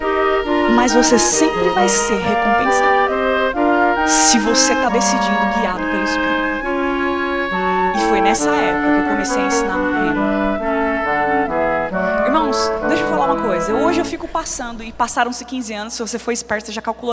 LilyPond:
<<
  \new Staff \with { instrumentName = "flute" } { \time 4/4 \tempo 4 = 136 dis''4 ais''4 g''8 gis''8 ais''4~ | ais''4 f''4 g''4 dis''4 | f''4 g''4 gis''4 ais''4~ | ais''4 gis''2.~ |
gis''4 a''4 g''4 fis''4~ | fis''2. e''4~ | e''4 fis''4 e''4 d''4 | cis''4 b'2 a'4 | }
  \new Staff \with { instrumentName = "oboe" } { \time 4/4 ais'2. dis''4~ | dis''4 d''2 c''4 | ais'2 c''4 cis''4~ | cis''4 c''2 cis''4~ |
cis''2. a'4~ | a'4 cis''4 fis'4 b'4 | a'2 gis'4 fis'4 | e'4 fis'4 e'2 | }
  \new Staff \with { instrumentName = "clarinet" } { \time 4/4 g'4 f'4 dis'8 f'8 g'8 gis'8 | ais'2 g'2 | f'4 dis'2 ais4~ | ais4 dis'2 f'4~ |
f'4 fis'4 e'4 d'4~ | d'4 cis'4 d'2 | cis'4 d'8 cis'8 b4 a4~ | a4. gis16 fis16 gis4 cis'4 | }
  \new Staff \with { instrumentName = "bassoon" } { \time 4/4 dis'4 d'4 dis'4 dis8 f8 | g8 gis8 ais4 b4 c'4 | d'4 dis'4 c'4 g4~ | g4 gis2 cis'4~ |
cis'4 fis4 a4 d4 | d'8 cis'8 b8 ais8 b8 a8 g4 | a4 d4 e4 fis8 gis8 | a4 d4 e4 a,4 | }
>>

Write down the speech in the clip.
mas você sempre vai ser recompensado, se você está decidindo guiado pelo Espírito. E foi nessa época que eu comecei a ensinar no Rema. Irmãos, deixa eu falar uma coisa. Hoje eu fico passando, e passaram-se 15 anos, se você for esperto, você já calculou